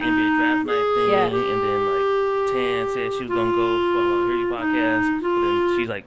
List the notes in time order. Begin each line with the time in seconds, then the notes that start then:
0.00 D#4
0.65 G#4
1.30 G4
3.27 F4
4.58 D#4
5.20 F4